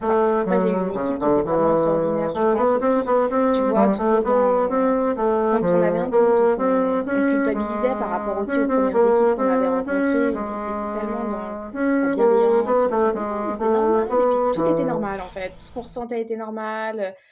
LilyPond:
\new Staff \with { instrumentName = "bassoon" } { \time 4/4 \tempo 4 = 128 a4 fis4 cis8 d8 e4~ | e4 a8 b8 c'8 b8 c'4 | g8 a8 b4 c'4 a4 | f4 ais4 c'4 cis'4 |
gis2 cis'8 c'8 ais4 | c'4 cis'4 gis2~ | gis4 cis'4 ais4 b8 a8 | gis4 a4 b4 e4 | }